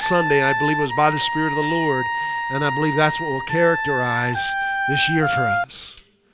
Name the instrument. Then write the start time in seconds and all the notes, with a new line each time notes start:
clarinet
0.00 A5
0.88 A#5
3.48 A5
4.34 G5
5.21 F5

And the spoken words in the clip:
Sunday, I believe it was by the Spirit of the Lord. And I believe that's what will characterize this year for us.